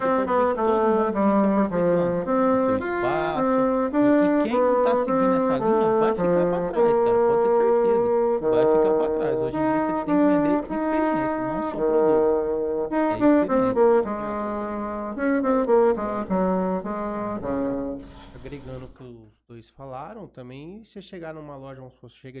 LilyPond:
\new Staff \with { instrumentName = "bassoon" } { \time 4/4 \tempo 4 = 107 c'8 b8 a4 g4 f4 | c'4 f'4 c'4 d'4 | b4 c'4 a4 f4 | ais2. dis4~ |
dis4 dis'4 d'4 dis'4~ | dis'4 dis2 dis'8 d'8 | c'8 ais8 gis2 cis'8 c'8 | ais8 gis8 fis4 gis4 cis4 | }